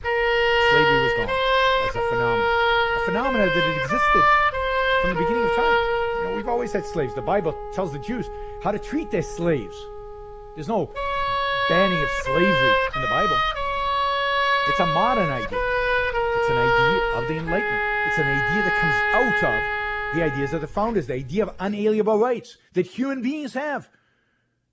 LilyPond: \new Staff \with { instrumentName = "oboe" } { \time 4/4 \tempo 4 = 93 ais'2 c''4 ais'4~ | ais'4 c''4 d''4 c''4 | ais'2 gis'2~ | gis'1~ |
gis'4 cis''2 c''4 | dis''4 cis''2. | b'4 ais'2 gis'4~ | gis'1 | }